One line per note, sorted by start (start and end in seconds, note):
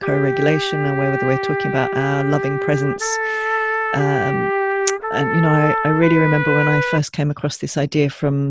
0.01 3.00 G4
3.00 3.98 A4
3.98 4.98 G4
5.02 6.01 A4
6.01 6.98 B4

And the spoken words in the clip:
co regulation or whether we're talking about our loving presence. Um, and you know I, I really remember when i first came across this idea from